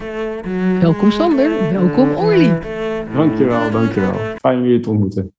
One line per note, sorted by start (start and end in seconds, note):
0.00 0.44 A3
0.44 0.87 F#3
0.87 1.31 G#3
1.32 1.75 A3
1.75 2.18 D3
2.18 2.62 E3
2.63 3.07 A3
3.07 3.51 A2
3.51 3.72 D4
3.72 3.94 C#4
3.94 4.13 B3
4.13 4.35 A3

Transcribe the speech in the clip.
Welkom Sander, welkom Orly. Dankjewel, dankjewel. Fijn om je te ontmoeten.